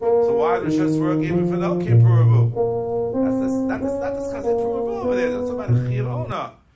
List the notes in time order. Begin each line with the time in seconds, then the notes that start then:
0.01 A#3
0.63 D#3
1.29 F3
1.87 A#2
2.55 A#3
3.13 C4
3.81 C#4
4.43 A#3
5.02 B3
5.67 B2